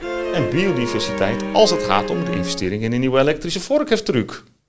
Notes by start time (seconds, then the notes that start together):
0.00 A3 F4 C5 F5
0.23 D#5
0.51 A#3 A#4 C#5
0.77 G#3
1.04 G3 D#4
1.58 G#3 G#4 C5
1.85 G3
2.09 F3 C#4 C#5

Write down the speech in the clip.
en biodiversiteit als het gaat om de investering in een nieuwe elektrische vorkheftruc.